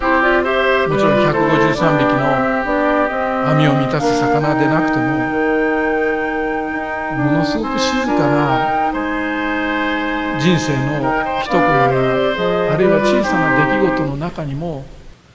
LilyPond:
<<
  \new Staff \with { instrumentName = "flute" } { \time 4/4 \tempo 4 = 136 c''8 d''8 e''4 d''4 c''4 | d''4 e''4 d''4 dis''4~ | dis''4 f''4 g''2~ | g''1~ |
g''4~ g''16 gis''2 g''8.~ | g''16 gis''2.~ gis''8.~ | gis''4 g''4 f''4 dis''8 d''8 | dis''4 d''4 c''2 | }
  \new Staff \with { instrumentName = "oboe" } { \time 4/4 g'4 c''4 b'4 a'4 | g'1~ | g'4 ais'2.~ | ais'1~ |
ais'4~ ais'16 c''4 ais'4.~ ais'16~ | ais'16 c''2.~ c''8.~ | c''4 ais'8 c''8 d''4 c''4~ | c''4 b'4 g'2 | }
  \new Staff \with { instrumentName = "clarinet" } { \time 4/4 e'8 f'8 g'4. f'8 e'4 | d'4 c'4 d'4 c'4~ | c'4 d'4 dis'2~ | dis'1~ |
dis'2~ dis'16 f'4 dis'8.~ | dis'1~ | dis'2 d'8 g'4. | gis'4 g'8 f'8 dis'2 | }
  \new Staff \with { instrumentName = "bassoon" } { \time 4/4 c'2 g4 a4 | b4 c'4 b4 c'4~ | c'4 ais4 dis'2 | dis2.~ dis16 dis'8.~ |
dis'16 d'4 c'4 d'4 dis'8.~ | dis'16 gis2.~ gis8.~ | gis4 dis'4 b4 c'4 | f4 g4 c2 | }
>>